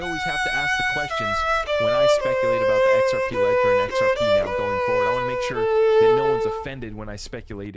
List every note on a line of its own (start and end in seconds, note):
0.00 1.10 F#5
1.10 1.65 E5
1.66 2.20 D5
2.20 3.31 C5
3.33 3.88 B4
3.90 4.15 C5
4.15 4.43 D5
4.45 5.54 B4
5.54 6.65 A4